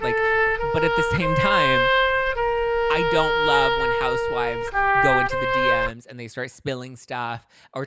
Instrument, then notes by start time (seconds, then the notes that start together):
oboe
0.00 A4
0.58 A#4
1.20 C5
2.35 A#4
4.72 G4
5.30 C5